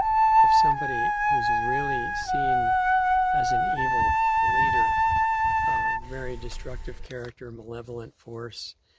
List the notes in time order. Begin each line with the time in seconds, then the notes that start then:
0.00 A5
0.73 G#5
2.25 F#5
3.75 A5